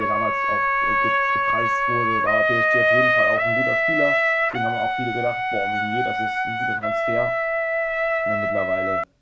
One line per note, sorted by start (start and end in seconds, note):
0.00 2.25 C#5
2.25 3.37 D#5
3.37 4.50 E5
4.53 6.80 F#5
6.82 9.04 E5